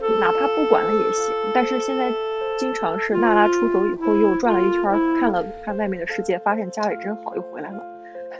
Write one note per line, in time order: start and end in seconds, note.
0.00 3.11 A4
3.11 3.98 F4
3.98 4.42 E4
4.44 4.88 F4
4.88 5.32 E4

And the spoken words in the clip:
哪怕不管了也行。但是现在经常是娜拉出走以后又转了一圈，看了看外面的世界，发现家里真好，又回来了。